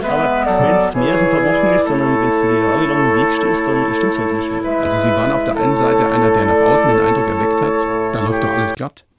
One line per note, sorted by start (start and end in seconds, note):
0.00 0.47 G#3
0.00 0.95 B3
0.00 0.45 B4
0.00 0.44 E5
0.44 0.92 F#3
0.44 0.91 A4
0.44 0.90 D5
0.92 1.85 E3
0.92 8.75 E4
0.92 1.84 G#4
0.92 1.40 C#5
1.42 1.88 D5
1.84 4.62 A3
1.84 4.61 A4
1.84 4.63 C#5
4.63 5.56 G#3
4.63 5.54 B4
4.63 5.55 E5
5.54 7.84 A3
5.54 8.30 A4
5.54 6.47 C#5
6.47 6.93 D5
6.93 8.75 C#5
7.84 8.75 A2
8.30 8.75 G4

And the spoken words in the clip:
aber wenn es mehr als ein paar Wochen ist, sondern wenn du dir jahrelang im Weg stehst, dann stimmt es halt nicht. Und also Sie waren auf der einen Seite einer, der nach außen den Eindruck erweckt hat, da läuft doch alles glatt.